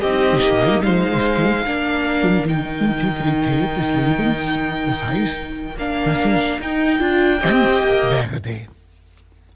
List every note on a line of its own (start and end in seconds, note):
0.00 0.41 C4
0.00 1.66 D#4
0.00 0.83 G4
0.00 0.82 D#5
0.41 0.82 A#3
0.82 1.65 G#3
0.82 1.66 C5
0.82 2.46 F5
1.66 2.48 A#3
1.66 2.47 D4
1.66 7.40 A#4
2.47 5.76 D#3
2.47 5.76 D#4
2.47 5.77 G5
5.76 6.58 A#3
5.76 6.60 D4
5.76 6.60 F5
6.59 7.00 D#4
6.59 6.98 D#4
6.59 8.22 G5
6.98 7.41 D4
6.98 7.39 F4
7.40 7.82 C4
7.40 8.22 G4
7.40 8.22 D#5
7.83 8.22 A#3